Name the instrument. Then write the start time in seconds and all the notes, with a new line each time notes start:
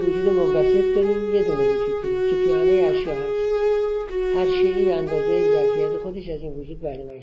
viola
0.00 F#4
1.03 G#4
2.02 F#4
3.05 G#4
4.09 F#4
5.06 G#4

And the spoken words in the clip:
وجود منبسط داریم یه دونه وجود داریم که تو همه اشیا هست. هر شیعی به اندازه ظرفیت خودش از این وجود بهره